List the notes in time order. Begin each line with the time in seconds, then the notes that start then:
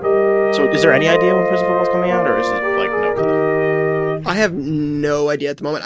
0.00 G3 G4 A#4 D#5
1.05 A3 F4 C5
2.07 A#3 D5
2.61 G4 A#4
2.91 G#4
3.15 D#3 G4 D#5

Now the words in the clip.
So, is there any idea when Prism football is coming out, or is it like no clue I have no idea at the moment.